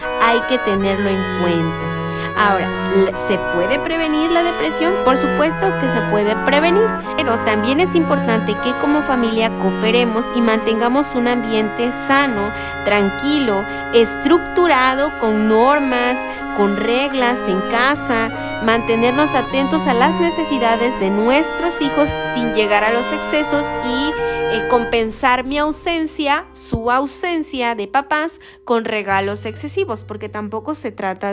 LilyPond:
<<
  \new Staff \with { instrumentName = "oboe" } { \time 4/4 \tempo 4 = 77 b'8 cis''8 dis''4 cis''2 | b'4 dis''4 e''4 b'4 | a'4 gis'4 cis''2 | dis''2 f''2~ |
f''1 | gis''4 f''4 dis''4 f''8 fis''8 | gis''4 ais''2 f''4 | g''4 f''2 g''4 | }
  \new Staff \with { instrumentName = "oboe" } { \time 4/4 fis'4 b'2 ais'4 | fis'4 b'4. a'8 gis'4 | fis'8 e'8 dis'4 cis'4 f'4 | ais'4 gis'2.~ |
gis'1~ | gis'1 | cis''2 c''4 ais'4~ | ais'4 c''4 ais'2 | }
  \new Staff \with { instrumentName = "trombone" } { \time 4/4 dis'4 gis'2 fis'8 e'8 | dis'4 fis'4 b4 e'8 dis'8 | cis'4 c'4 cis'2~ | cis'4 c'4 cis'2~ |
cis'1 | dis'4 cis'4 gis4 cis'8 dis'8 | f'4 fis'8 f'8 dis'4 d'4 | dis'2 d'4 ais4 | }
  \new Staff \with { instrumentName = "cello" } { \time 4/4 b8 ais8 gis8 fis8 e4 fis4 | b,4 b8 a8 gis8 fis8 e4 | fis4 gis4 f4 ais8 gis8 | fis4 gis4 cis2~ |
cis2. cis'4 | c'4 cis'4 c'4 cis'4 | cis4 fis4 gis4 ais4 | dis4 gis4 ais4 dis4 | }
>>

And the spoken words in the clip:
hay que tenerlo en cuenta. Ahora, ¿Se puede prevenir la depresión? Por supuesto que se puede prevenir, pero también es importante que como familia cooperemos y mantengamos un ambiente sano, tranquilo, estructurado, con normas, con reglas en casa, mantenernos atentos a las necesidades de nuestros hijos sin llegar a los excesos y eh, compensar mi ausencia, su ausencia de papás con regalos excesivos, porque tampoco se trata